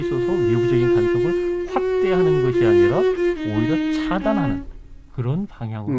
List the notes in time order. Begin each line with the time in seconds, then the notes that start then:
0.00 F4
1.69 F#4
2.52 F4
2.93 F#4
3.16 F4
3.35 D#4
4.20 C#4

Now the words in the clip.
있어서 외부적인 간섭을 확대하는 것이 아니라 오히려 차단하는 그런 방향으로